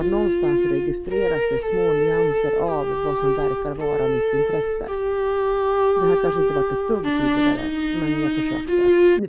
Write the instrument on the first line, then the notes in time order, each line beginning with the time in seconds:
viola
0.00 F4
1.10 A#4
1.62 A4
2.68 G4
3.80 A4
4.87 G4
7.03 D4
7.57 D#4
8.68 F4